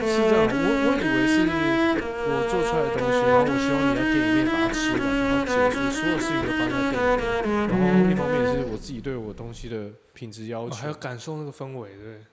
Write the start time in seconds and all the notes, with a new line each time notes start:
0.00 A3
0.50 C#4
1.01 D#4
1.47 E4
1.99 A#3
2.99 B3
3.47 C#4
3.96 D#4
4.46 E4
4.72 D#4
4.97 C#4
5.47 B3
5.73 C#4
5.94 D#4
6.21 E4
6.46 D#4
6.70 C#4
6.94 B3
7.19 A#3
7.44 G#3
7.71 F#3
8.17 B3